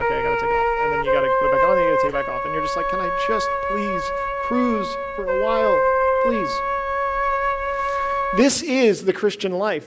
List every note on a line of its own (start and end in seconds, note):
0.00 1.04 A#4
1.05 2.11 C5
2.11 5.26 C#5
5.26 6.32 C5
6.32 8.42 C#5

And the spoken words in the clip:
Okay, I got to take it off. And then you got to put it back on, and you got to take it back off. And you're just like, can I just please cruise for a while? Please. This is the Christian life.